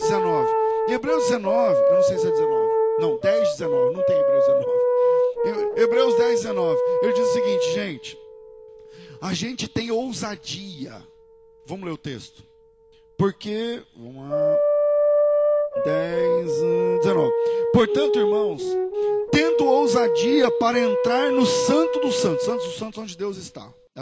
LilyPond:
\new Staff \with { instrumentName = "horn" } { \time 4/4 \tempo 4 = 84 a'4. b'8 cis''4 a'4~ | a'8 d''8 b'8 cis''4 b'4 ais'16 gis'16 | ais'4 b'2 a'4~ | a'1~ |
a'1 | d''2 cis''8 b'8 ais'4~ | ais'4 gis'4 fis'8 gis'8 ais'4~ | ais'4 b'2. | }